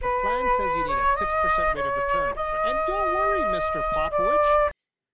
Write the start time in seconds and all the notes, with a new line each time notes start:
0.01 B4
0.87 C#5
1.16 D#5
1.75 C#5
2.35 D#5
4.11 D5